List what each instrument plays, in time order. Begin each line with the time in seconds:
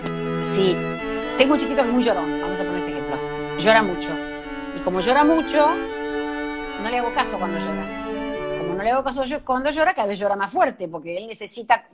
0.00 cello E3, viola B3, violin G#4 E5
0.97 cello A3, viola C#4, violin A4
1.22 cello B3, viola D4
1.46 cello C#4, viola E4
1.70 cello A3, viola C#4
1.95 viola D4, cello D4, violin F#5
2.95 cello D3
3.95 cello D4
4.43 cello C#4
4.93 cello B3, violin B4 G5
5.39 cello C#4, viola E4, violin A4
5.87 cello D4, viola D4, violin F#5
6.64 cello C#4
6.87 cello B3, violin B4
7.14 cello A3
7.38 cello G3, violin E5
7.86 cello A3, viola C#4, violin A4
8.12 violin D5
8.35 cello D3, viola F#4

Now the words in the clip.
si tengo un chiquito que es muy llorón, vamos a poner ese ejemplo, llora mucho. Y como llora mucho, no le hago caso cuando llora como no le hago caso cuando llora, cada vez llora más fuerte, porque él necesita,